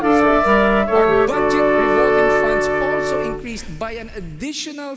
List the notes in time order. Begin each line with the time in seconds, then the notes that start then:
0.00 D4 A4 D5 F5
0.23 E5
0.43 G3 A#4
0.86 A3 A4 C#5
1.07 G4
1.27 D3 F#4 A4 D5